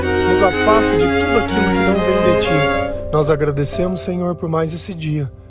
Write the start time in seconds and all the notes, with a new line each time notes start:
0.00 D#4 F#4 A#4 F#5
0.51 C4 D#4 G#4
0.99 C#4 F5
1.46 F#3 A#4 F#5
1.74 F5
1.94 G#3 G#4 C5 D#5
2.43 C#4 C#5 F5